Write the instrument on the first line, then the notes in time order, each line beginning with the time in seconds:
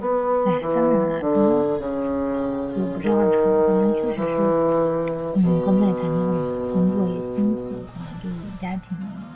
bassoon
0.00 B3
0.61 E3
1.20 D3
1.78 C#3
3.03 D#3
4.16 E3
5.42 B2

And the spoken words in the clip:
哎呀，当然啦，反正我不知道二成，反正确实是，嗯，刚才也谈到了，工作也辛苦，可能对于家庭，